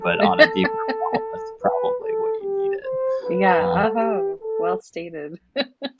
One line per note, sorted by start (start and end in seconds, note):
0.00 1.60 A4
1.61 2.00 B4
2.00 2.40 A4
2.40 2.80 G4
2.82 3.22 C5
3.22 3.79 B4
3.79 3.96 A4
3.96 4.36 G4
4.40 4.80 A4